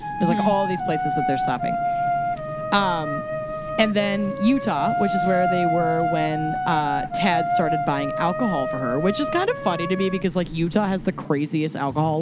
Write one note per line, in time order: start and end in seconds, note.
0.00 0.78 G#5
0.78 1.56 F#5
1.58 2.35 F5
2.35 3.93 D#5
3.96 4.72 C#5
4.72 6.28 F5
6.28 7.07 F#5
7.09 7.88 F5
7.88 9.46 D#5
9.46 10.25 C#5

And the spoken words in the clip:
There's like all these places that they're stopping. Um, and then Utah, which is where they were when uh, Tad started buying alcohol for her, which is kind of funny to me because like Utah has the craziest alcohol